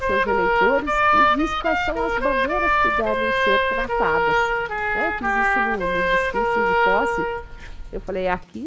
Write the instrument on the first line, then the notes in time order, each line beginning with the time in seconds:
oboe
0.00 C5
0.26 A#4
0.86 D5
1.37 D#5
1.64 F5
1.95 A#4
2.20 C5
2.48 D5
3.05 C5
3.88 A#4
4.69 G#4
5.22 G4
5.79 C5
6.33 A#4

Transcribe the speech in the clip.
seus eleitores e diz quais são as bandeiras que devem ser tratadas. Né? Eu fiz isso no, no discurso de posse. Eu falei, aqui